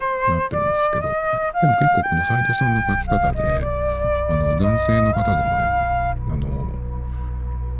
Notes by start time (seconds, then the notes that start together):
0.00 C5
0.51 D5
1.00 D#5
1.53 F5
2.02 G5
3.06 F5
3.34 D#5
3.61 D5
4.61 D#5
5.12 F5